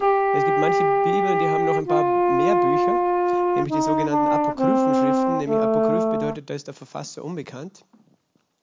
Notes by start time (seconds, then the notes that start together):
0.00 G4
1.83 F4
3.66 D#4
4.08 D4
4.55 C4
5.43 A3